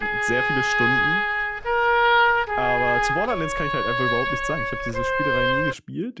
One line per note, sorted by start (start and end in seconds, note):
0.00 1.61 G#4
1.64 2.47 A#4
2.47 3.28 G#4
3.28 4.92 C#5
4.93 5.73 C5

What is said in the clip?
sehr viele Stunden. Aber zu Borderlands kann ich halt einfach überhaupt nichts sagen. Ich habe diese Spielerei nie gespielt.